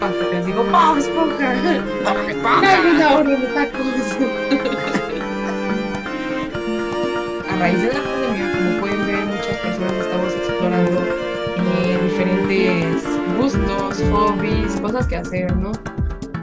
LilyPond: <<
  \new Staff \with { instrumentName = "violin" } { \time 4/4 \tempo 4 = 129 d''4 dis''4 d''4 dis''4 | c''4 f''2 g''4 | gis''4 g''4 f''4 g''4~ | g''2 ais''2 |
g''4 gis''2 g''4 | f''4 dis''4 d''4 c''4 | d''4 c''4 ais'4 a'8 g'8 | f'4 g'4 a'4 e'4 | }
  \new Staff \with { instrumentName = "violin" } { \time 4/4 ais'1 | gis'2. ais'4 | c''2. b'4~ | b'4 c''4 d''2 |
ais'4 dis''4 f''4 dis''4~ | dis''8 d''8 c''4. ais'8 a'8 c''8~ | c''8 ais'4 a'4 g'8 f'8 e'8 | d'4 e'8 cis'8 d'4. cis'8 | }
  \new Staff \with { instrumentName = "viola" } { \time 4/4 f'4 g'4 f'4 dis'4~ | dis'4 cis'2. | dis'2 gis'4 d'4~ | d'4 dis'4 f'2 |
dis'8 f'8 g'4 f'4 g'8 gis'8 | ais'4 f'2.~ | f'4 g'8 d'4. cis'4 | d'8 c'8 ais4 a2 | }
  \new Staff \with { instrumentName = "cello" } { \time 4/4 ais4 g4 ais8 gis8 g4 | gis4 cis4 cis'8 c'8 ais4 | gis2. g4~ | g4 c'4 ais2 |
dis'8 d'8 c'4 d'4 dis'4 | ais4 a4 ais4 f8 a8 | ais4 e8 fis8 g4 a4 | ais8 a8 g4 f8 g8 a8 g8 | }
>>